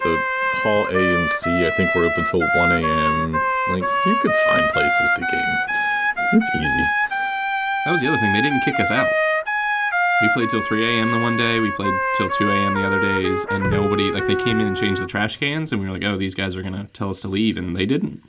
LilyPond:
\new Staff \with { instrumentName = "trumpet" } { \time 4/4 \tempo 4 = 127 c''2 d''4 e''4~ | e''4 f''4 cis''4 c''4 | cis''4 dis''4 f''4 fis''4 | gis''4 f''8 fis''8 gis''4 g''4~ |
g''4 gis''4 g''8 f''8 dis''4 | gis''4 f''4 cis''2~ | cis''4 c''4 cis''4 ais'4 | gis'8 ais'16 b'16 gis'4 fis'2 | }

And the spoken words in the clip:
The hall A and C, I think, were open till 1 a.m. Like, you could find places to game. It's easy. That was the other thing. They didn't kick us out. We played till 3 a.m. the one day. We played till 2 a.m. the other days, and nobody like they came in and changed the trash cans, and we were like, "Oh, these guys are gonna tell us to leave," and they didn't.